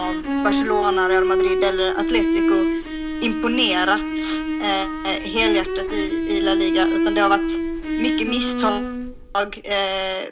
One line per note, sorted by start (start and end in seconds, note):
0.00 0.22 D#4
0.25 0.65 C#4
0.65 1.95 F#4
1.95 2.82 E4
2.85 5.41 D#4
5.41 5.63 E4
5.65 5.87 F#4
5.90 6.09 D#4
6.09 7.83 E4
7.83 8.25 D#4
8.25 9.12 B3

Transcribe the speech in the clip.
av Barcelona, Real Madrid eller Atletico imponerat eh, helhjärtat i, i La Liga, utan det har varit mycket misstag, eh,